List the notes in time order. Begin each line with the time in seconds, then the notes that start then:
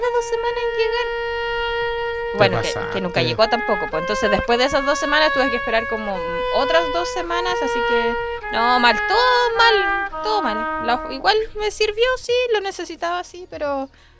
0.00 A#4
3.37 G#4
3.92 C5
4.47 C#5
6.14 B4
7.29 A#4
8.41 G#4
9.53 G4
10.10 D#4